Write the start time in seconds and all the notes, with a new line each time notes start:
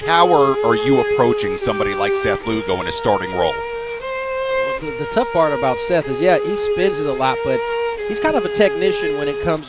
0.00 G#4
1.60 G4
2.42 A#4
4.00 C5
4.80 A#4
6.02 G#4
7.21 A#4
7.97 G#4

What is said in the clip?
how are, are you approaching somebody like Seth Lugo in a starting role? The, the tough part about Seth is, yeah, he spins it a lot, but he's kind of a technician when it comes